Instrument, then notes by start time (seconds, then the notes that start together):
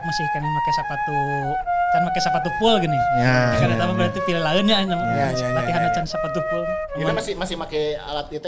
flute
0.00 G#5
0.42 A#5
0.82 G#5
1.42 F#5
1.65 F5
2.05 F#5
2.43 G#5
2.64 F#5
2.85 F5
3.27 D#5
3.65 C#5
4.87 F5
5.29 D#5
5.64 F5
6.09 D#5
6.88 C#5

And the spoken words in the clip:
masih kena make sepatu can make sepatu full gini. Ya, Karena ya, tapi berarti pilih lainnya Ya, ya, ya, latihannya ya, can sepatu full. Ini masih masih make alat itu.